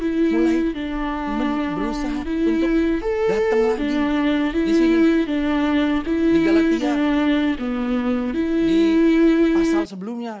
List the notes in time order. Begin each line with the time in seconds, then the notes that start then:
0.00 E4
0.74 D4
2.25 E4
3.01 A4
3.77 D4
4.53 E4
5.26 D4
6.06 E4
6.80 D4
7.58 B3
8.34 E4